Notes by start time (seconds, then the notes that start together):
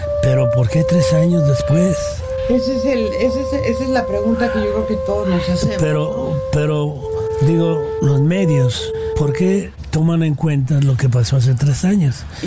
0.00 D5
0.66 C5
1.30 D5
2.19 C5
6.98 A4
8.31 B4
8.76 A4